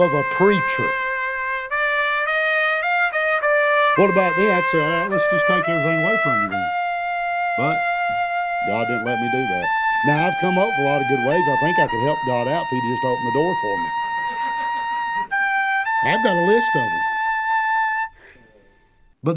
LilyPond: \new Staff \with { instrumentName = "trumpet" } { \time 4/4 \tempo 4 = 106 c''2. d''4 | dis''4 f''8 dis''8 d''4 c''4~ | c''4 d''4 e''4. f''8~ | f''1 |
g''4 a''4 g''2 | a''4 ais''2.~ | ais''2. g''4 | a''1 | }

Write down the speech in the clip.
of a preacher. What about then? I'd say, all right, let's just take everything away from you then. But God didn't let me do that. Now, I've come up with a lot of good ways. I think I could help God out if He'd just open the door for me. I've got a list of them. But